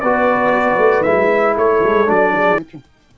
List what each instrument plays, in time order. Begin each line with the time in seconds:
0.00 tuba B3, trombone F#4, horn B4, trumpet D5
0.78 tuba A3
1.02 tuba G#3, trombone E4, trumpet E5
1.56 tuba A3, horn A4, trumpet C#5
1.83 tuba G#3
2.05 tuba F#3, trombone D4, trumpet D5
2.35 horn G#4